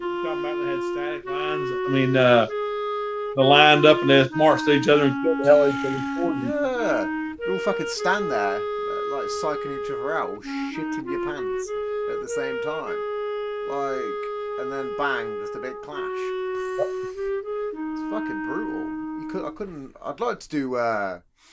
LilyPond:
\new Staff \with { instrumentName = "clarinet" } { \time 4/4 \tempo 4 = 98 f'2 fis'2 | gis'4. fis'8 f'4 dis'4 | cis'2. dis'4 | ais'4 gis'2.~ |
gis'4 cis'8 dis'8 f'8 fis'8 gis'4 | ais'4 gis'2.~ | gis'2 fis'2 | g'8 gis'8 dis'2. | }